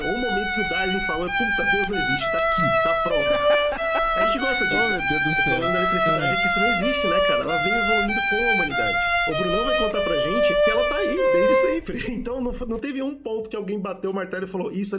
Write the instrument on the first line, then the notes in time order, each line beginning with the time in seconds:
violin
0.00 F#5
1.26 G5
1.92 F#5
2.20 E5
3.10 D5
3.77 E5
4.38 F#5
4.98 G5
5.61 E5
6.20 F5
6.81 D5
7.48 F5
8.07 G5
8.70 F5
9.31 D#5
9.93 D5
11.16 C5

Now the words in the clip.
O momento que o Darwin falou, puta, Deus não existe, tá aqui, tá prova. A gente gosta disso. Oh, meu Deus do O céu. problema da eletricidade é. É. que isso não existe, né, cara? Ela veio evoluindo com a humanidade. O Brunão vai contar pra gente que ela tá aí desde sempre. Então não, não teve um ponto que alguém bateu o martelo e falou, isso é